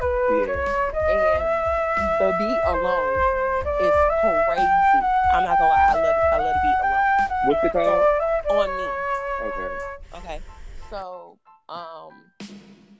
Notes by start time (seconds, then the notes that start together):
0.00 B4
0.46 C#5
0.92 D#5
1.38 E5
2.72 C5
3.64 D5
4.09 E5
4.55 G5
5.00 F#5
5.49 G5
5.93 E5
6.38 F#5
6.82 G5
7.28 F#5
7.50 E5
7.74 D5
8.19 E5
8.44 D5
8.66 C#5